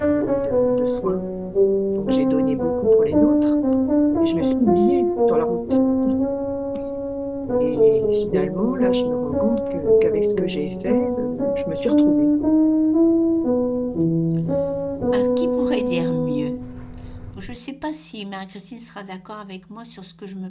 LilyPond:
\new Staff \with { instrumentName = "tuba" } { \time 4/4 \tempo 4 = 116 d'8 cis'8 b4 fis4 g4 | c'4 b8 a8 d'4 c'8 d'8 | e'8 c'8 f'4 ais4 c'4 | cis'2~ cis'8 b8 a8 gis8 |
fis4 b4 cis'4 a8 gis8 | fis4 b4 cis'4 d'4 | dis'4 e'4 b4 e4 | cis'4 b2. | }